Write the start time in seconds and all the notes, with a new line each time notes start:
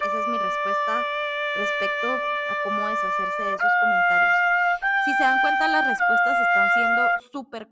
0.00 D5
3.59 F5
4.81 G5
5.98 F5